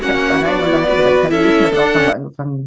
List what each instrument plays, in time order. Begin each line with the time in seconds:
0.00 cello A#3, viola C#4, violin F#4 F#5
0.44 cello B3, viola D4, violin D5
0.64 viola E4
0.88 viola F#4, violin B4
1.28 cello C#4, viola E4, violin A4 E5
1.73 cello D4, viola D4, violin F#5
1.94 viola C#4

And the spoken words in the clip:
Testerei und da hatten wir dann keine Lust mehr drauf, haben wir angefangen,